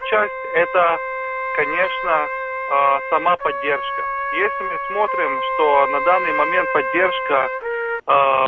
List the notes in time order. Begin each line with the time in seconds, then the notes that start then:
0.00 C5
3.39 C#5
5.07 C5
7.62 A#4